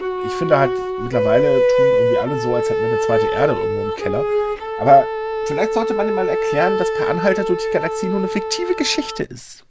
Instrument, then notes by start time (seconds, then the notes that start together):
violin
0.00 F#4
1.12 B4
2.25 A4
3.99 G#4
4.59 A4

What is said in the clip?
ich finde halt, mittlerweile tun irgendwie alle so, als hätten wir eine zweite Erde irgendwo im Keller. Aber vielleicht sollte man ihm mal erklären, dass Per Anhalter durch die Galaxie nur eine fiktive Geschichte ist.